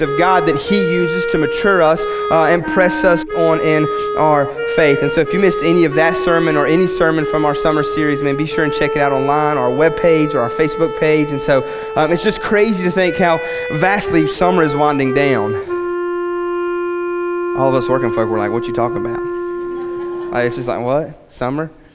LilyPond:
\new Staff \with { instrumentName = "clarinet" } { \time 4/4 \tempo 4 = 92 gis'4 ais'2 gis'4 | dis'4 gis'2 ais'4 | gis'4 fis'2 gis'4~ | gis'4 a'2.~ |
a'1 | b'4. g'8 a'4 g'4 | f'1~ | f'1 | }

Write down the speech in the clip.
of God that He uses to mature us uh, and press us on in our faith. And so if you missed any of that sermon or any sermon from our summer series, man, be sure and check it out online, our webpage or our Facebook page. And so um, it's just crazy to think how vastly summer is winding down. All of us working folk were like, what you talking about? It's just like, what? Summer?